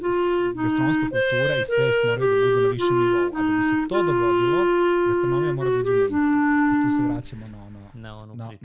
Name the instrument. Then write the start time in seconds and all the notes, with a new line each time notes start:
clarinet
0.00 F4
0.54 D#4
1.10 C5
1.68 A#4
2.18 G4
2.78 F4
3.31 D#4
3.90 F4
5.57 F#4
5.83 G4
6.09 D4